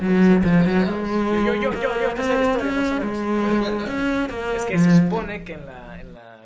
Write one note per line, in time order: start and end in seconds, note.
0.00 0.43 F#3
0.43 0.65 F3
0.65 0.86 F#3
0.86 1.72 G#3
1.74 2.16 A#3
2.16 2.59 C4
2.59 3.01 C#4
3.01 3.86 G#3
3.86 4.29 C#4
4.29 4.72 A#3
4.72 5.15 F3